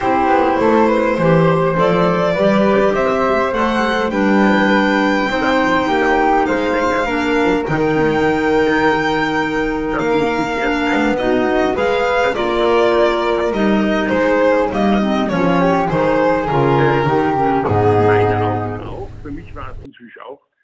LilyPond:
<<
  \new Staff \with { instrumentName = "violin" } { \time 4/4 \tempo 4 = 102 c''2. d''4~ | d''4 e''4 fis''4 g''4~ | g''2. f''4~ | f''4 g''2.~ |
g''4 f''2 dis''4 | f''4 d''2 dis''4 | c''4 dis''4 cis''4 c''4 | ais'2 gis'2 | }
  \new Staff \with { instrumentName = "flute" } { \time 4/4 g'4 a'8 b'8 c''2 | b'4 c''2 b'4~ | b'4 c''4 g'4 c''4 | ais'1~ |
ais'2. fis'4 | b'4 ais'2. | gis'4 dis'4 f'8 g'8 gis'4~ | gis'4 g'4 dis'2 | }
  \new Staff \with { instrumentName = "clarinet" } { \time 4/4 e'2 g'4 a'4 | g'2 a'4 d'4~ | d'4 dis'2. | d'4 dis'2.~ |
dis'2 d'4 dis'4 | gis'4 f'2 dis'4~ | dis'4 ais8 c'8 cis'4 dis'4 | f'4 dis'8 cis'8 b2 | }
  \new Staff \with { instrumentName = "double bass" } { \time 4/4 c'8 b8 a4 e4 f4 | g4 c'4 a4 g4~ | g4 c'4 ais4 gis4 | ais4 dis2.~ |
dis4 ais4. b4. | gis4 ais2 g4 | gis4 g4 f4 dis4 | cis4 dis4 gis,2 | }
>>